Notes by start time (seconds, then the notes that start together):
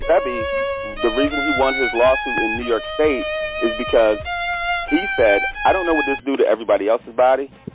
0.01 C#5
0.96 D#5
1.30 F5
1.62 F#5
1.94 G#5
2.61 D#5
4.24 F5
4.87 G5
5.54 G#5